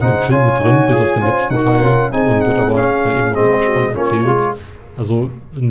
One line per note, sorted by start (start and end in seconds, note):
0.00 0.31 C#3
0.00 0.31 D#4
0.00 0.29 C5
0.00 0.30 F#5
0.29 0.60 C#4
0.29 0.61 F4
0.29 1.20 C#5
0.29 1.49 G#5
0.60 0.89 D#4
0.60 0.91 F#4
0.89 1.20 F4
0.89 1.20 G#4
1.20 1.49 C#4
1.20 1.51 F4
1.20 1.51 C5
1.49 1.79 D#4
1.49 2.11 A#4
1.49 2.10 F#5
1.55 1.82 F#4
1.81 2.11 C#4
1.81 2.11 F4
2.11 2.73 C4
2.11 2.71 D#4
2.11 3.63 G#4
2.11 2.40 G#5
2.40 2.71 F#5
2.72 3.33 C#4
2.72 3.34 C#4
2.72 3.34 F5
3.33 3.95 G#3
3.33 3.93 C4
3.33 3.95 D#5
3.63 3.94 F#4
3.93 4.23 A#3
3.93 4.23 C#4
3.93 4.56 F4
3.93 4.56 C#5
4.23 4.53 G#3
4.23 4.56 F4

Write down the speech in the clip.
in dem Film mit drin, bis auf den letzten Teil und wird aber dann eben noch im Abspann erzählt. Also ein